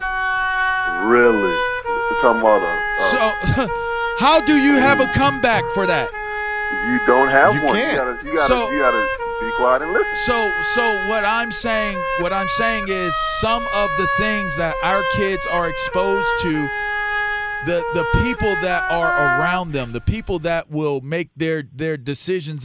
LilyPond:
\new Staff \with { instrumentName = "oboe" } { \time 4/4 \tempo 4 = 98 fis'2 b'4 ais'4 | gis'2 ais'4 gis'4~ | gis'4 ais'4 gis'2~ | gis'4. cis''8 c''4 ais'4 |
gis'2. cis''8 c''8 | cis''4 dis''4 cis''2 | c''4 cis''8 c''8 ais'4 gis'4~ | gis'4 ais'4 gis'8 fis'8 f'4 | }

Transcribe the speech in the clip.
Really. We're talking about a. a so how do you have a comeback for that you don't have You one. can't. You gotta. You gotta. So- you gotta be quiet and listen. So so what I'm saying what I'm saying is some of the things that our kids are exposed to the the people that are around them, the people that will make their their decisions